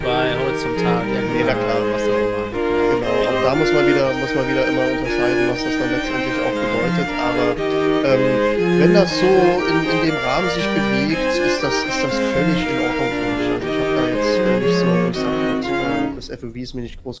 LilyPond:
<<
  \new Staff \with { instrumentName = "violin" } { \time 4/4 \tempo 4 = 119 ais'2. c''4~ | c''4 ais'4 dis''4 f''4 | g''2 gis''4 g''4~ | g''4 f''2 dis''4 |
c''4 gis''2 g''4 | f''4 g''4 gis''4 g''4 | f''2. dis''4 | c''4 cis''4 dis''4 f''4 | }
  \new Staff \with { instrumentName = "violin" } { \time 4/4 g'4. gis'8 ais'4 gis'4~ | gis'4 f'4 c''4 ais'4~ | ais'1 | c''2 ais'8 gis'8 g'4 |
gis'2 c''4 ais'8 c''8 | d''2 c''4 ais'8 c''8~ | c''4 ais'4. gis'8 g'4 | gis'2 fis'4 f'8 dis'8 | }
  \new Staff \with { instrumentName = "viola" } { \time 4/4 dis'1~ | dis'4 d'4 gis'8 g'8 f'4 | dis'2 f'4 dis'4~ | dis'2 d'4 dis'4~ |
dis'4 f'4 dis'8 f'8 g'8 gis'8 | ais'2 dis'8 f'8 g'8 dis'8 | c'8 dis'4. d'4 dis'4~ | dis'4 gis8 ais8 c'4 cis'4 | }
  \new Staff \with { instrumentName = "cello" } { \time 4/4 dis4. f8 g8 dis8 gis4~ | gis4 ais4 c'4 d'4 | dis'2 d'4 dis'8 d'8 | c'8 ais8 gis8 f8 ais4 dis4 |
gis4 f4 dis4 dis'4 | ais4 g4 c'8 d'8 dis'8 c'8 | gis8 f8 ais4 ais,4 dis4 | gis8 fis8 f4 dis4 cis4 | }
>>